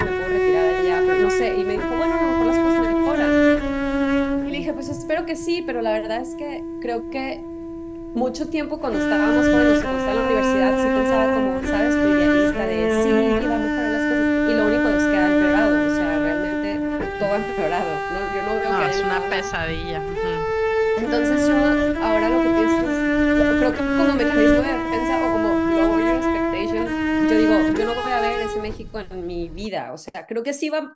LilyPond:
\new Staff \with { instrumentName = "cello" } { \time 4/4 \tempo 4 = 67 fis'2 e'4. d'8 | cis'4 e'2.~ | e'2 d'4 c'4~ | c'4 d'4 a4 d'4~ |
d'2. g'4~ | g'2~ g'8 a'4 d'8~ | d'8 e'4 d'4 cis'8 d'8 e'8~ | e'2 dis'4 gis'4 | }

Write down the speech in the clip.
Me puedo retirar allá, pero no sé. Y me dijo, bueno, a lo mejor las cosas mejoran. Y le dije, pues espero que sí, pero la verdad es que creo que mucho tiempo cuando estaba más joven, o sea, cuando estaba en la universidad, sí pensaba como, ¿sabes? Super idealista de sí, va a mejorar las cosas. Y lo único es que ha empeorado, o sea, realmente todo ha empeorado. No, yo no veo que haya es una pesadilla. Entonces yo ahora lo que pienso es, creo que como mecanismo de defensa o como lower your expectations, yo digo, yo no voy a ver ese México en mi vida, o sea, creo que sí va a